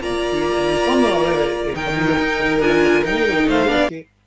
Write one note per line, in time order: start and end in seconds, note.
0.00 1.73 A#3
0.00 1.73 F4
0.00 1.74 D5
0.00 1.74 A#5
1.73 2.18 D#3
1.73 2.59 D#4
1.73 3.47 A#4
1.73 2.60 G5
2.18 2.59 D#4
2.59 3.02 D4
2.59 3.05 F4
2.59 3.03 G#5
3.04 3.47 D#4
3.04 3.67 D#4
3.04 3.48 G5
3.47 3.66 A3
3.47 3.70 C5
3.47 3.89 F5
3.66 3.87 B3
3.66 3.88 D4
3.66 3.89 D5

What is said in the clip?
y en, el fondo, a ver, esto a mí lo, poniendo blanco sobre negro, lo que me queda es que